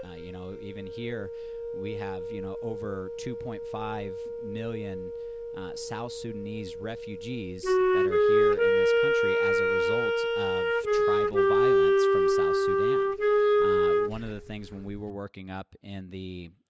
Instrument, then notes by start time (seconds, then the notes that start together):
clarinet
0.00 A#4
7.62 F#4
8.09 G#4
8.56 A#4
10.83 G#4
11.33 G4
13.17 G#4